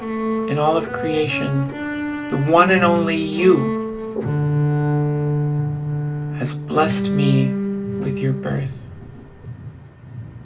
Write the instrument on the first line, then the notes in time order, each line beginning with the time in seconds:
double bass
0.00 A3
0.86 B3
1.27 C#4
1.71 D4
2.54 G3
3.38 A3
4.24 D3
6.76 G3